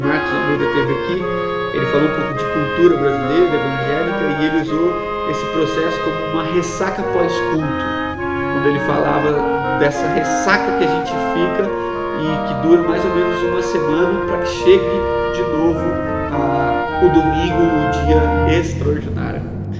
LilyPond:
<<
  \new Staff \with { instrumentName = "flute" } { \time 4/4 \tempo 4 = 103 cis''2. dis''4~ | dis''4 f''2 g''4 | dis''1 | fis''8 ais''8 gis''2. |
fis''4 f''4 fis''4 f''8 dis''8 | cis''4 dis''2 cis''4 | c''4 d''2 dis''4 | f''4 g''4 f''2 | }
  \new Staff \with { instrumentName = "oboe" } { \time 4/4 gis'4 ais'8 c''8 cis''2 | c''4 cis''2. | c''1 | cis''4 dis''4 cis''4. c''8 |
ais'4 gis'4 ais'4 c''4 | ais'2 c''4. ais'8~ | ais'8 a'8 ais'2~ ais'8 a'8 | ais'2 c''4 ais'4 | }
  \new Staff \with { instrumentName = "clarinet" } { \time 4/4 f'2 gis'4 ais'4 | gis'2 ais'2 | gis'1 | fis'8 f'8 dis'4 f'4 dis'4 |
cis'8 dis'8 f'8 dis'8 cis'4 c'4 | f'4 ais4 f'2~ | f'2. dis'4 | f'4 dis'2 d'4 | }
  \new Staff \with { instrumentName = "bassoon" } { \time 4/4 cis'8 c'8 ais4 f4 fis4 | gis4 cis'8 c'8 ais8 gis8 g8 dis8 | gis1 | ais4 c'4 cis'4 fis8 gis8 |
ais8 c'8 cis'8 c'8 ais4 a4 | ais8 gis8 g4 a4 ais4 | f4 ais2 c'4 | d'4 dis'4 a4 ais4 | }
>>